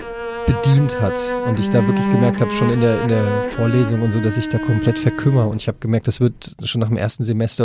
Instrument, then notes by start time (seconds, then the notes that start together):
cello
0.00 A#3
0.77 B3
1.56 G3
2.36 G#3
2.73 A#3
3.09 B3
3.53 C#4
3.91 D#4